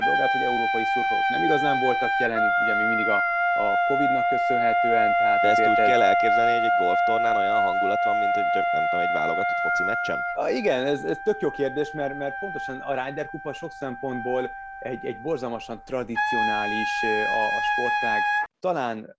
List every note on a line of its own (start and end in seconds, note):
0.00 2.31 G5
2.34 10.40 F5
10.40 16.14 G5
16.14 18.45 G#5